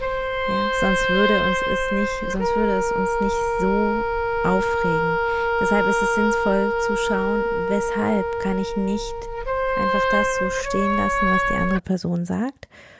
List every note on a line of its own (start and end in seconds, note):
0.00 2.35 C5
2.39 9.44 A#4
9.45 10.63 C5
10.63 11.79 C#5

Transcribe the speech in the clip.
Ja, sonst würde uns es nicht, sonst würde es uns nicht so aufregen. Deshalb ist es sinnvoll zu schauen, weshalb kann ich nicht einfach das so stehen lassen, was die andere Person sagt